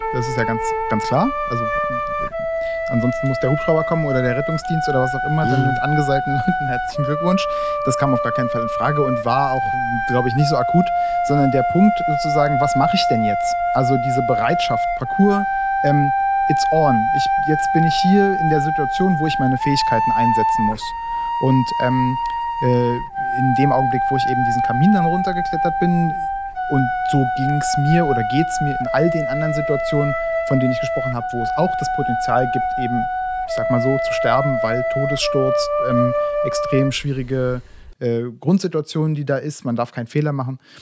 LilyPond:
\new Staff \with { instrumentName = "flute" } { \time 4/4 \tempo 4 = 52 a'4 d''4 e''2 | fis''2 d''2 | g''4 f''2.~ | f''4 g''2.~ |
g''4 a''4 ais''2 | g''2. fis''4~ | fis''4 e''2 fis''4~ | fis''4 e''4. d''4. | }